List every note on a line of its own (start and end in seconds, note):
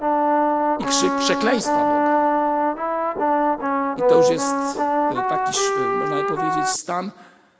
0.00 0.79 D4
0.83 1.62 C#4
1.62 2.76 D4
2.76 3.15 E4
3.18 3.58 D4
3.60 3.97 C#4
3.97 4.35 B3
4.35 4.75 C#4
4.77 5.15 D4
5.15 5.54 F#4
5.56 6.34 G4
6.36 6.75 F#4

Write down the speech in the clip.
i krzyk przekleństwa Boga. I to już jest y, taki, y, można powiedzieć, stan,